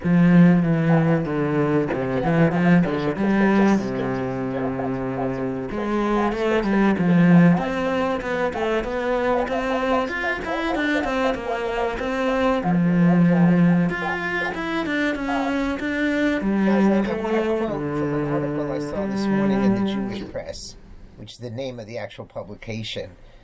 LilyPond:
\new Staff \with { instrumentName = "cello" } { \time 4/4 \tempo 4 = 95 f4 e4 d4 c8 e8 | f8 d8 g4 c2~ | c4 gis4 a8 g8 f4 | c'4 b8 a8 b4 c'4 |
f'8 e'8 d'8 c'8 ais4 c'4 | f2 f'4 e'8 d'8 | cis'4 d'4 g4 a4 | d2 g2 | }